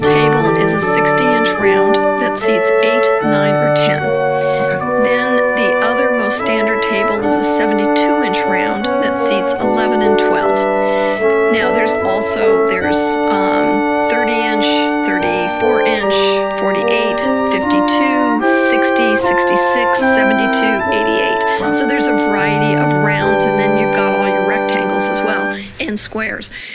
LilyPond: <<
  \new Staff \with { instrumentName = "trumpet" } { \time 4/4 \tempo 4 = 75 d''2. e''4 | fis''2 d''2 | e''4 fis''2.~ | fis''4 e''2. |
fis''2. g''4 | ais''2. g''4 | a''4 g''4 a''4 fis''4~ | fis''4 g''2. | }
  \new Staff \with { instrumentName = "horn" } { \time 4/4 a'4 d'4 g'8 d''8 cis''4 | d''4 cis''4 b'2 | a'2. cis''4 | fis'4 b'4 a'2~ |
a'2. ais'8 c''8 | d''2. c''4~ | c''4. ais'8 a'2~ | a'4 b'2. | }
  \new Staff \with { instrumentName = "trombone" } { \time 4/4 fis'8 g'8 a'4 d'4 a'4~ | a'4 fis'2. | e'4 d'2 cis'4 | d'2 cis'8 d'8 e'8 cis'8 |
d'1 | g'2 f'4 g'4 | f'4 e'2 d'4~ | d'1 | }
  \new Staff \with { instrumentName = "tuba" } { \time 4/4 d8 e8 fis4 g4 a4 | d4 ais4 b2 | cis'4 d'4. cis'8 b8 ais8 | b8 a8 g4 a8 b8 cis'8 a8 |
d'2. ais8 a8 | g4 ais8 c'8 d'4 e'4 | f'4 c'4 cis'4 d'4 | d4 g2. | }
>>